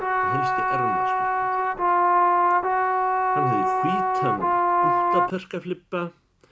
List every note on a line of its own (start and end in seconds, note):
0.00 1.76 F#4
1.77 2.62 F4
2.62 4.39 F#4
4.41 5.29 F4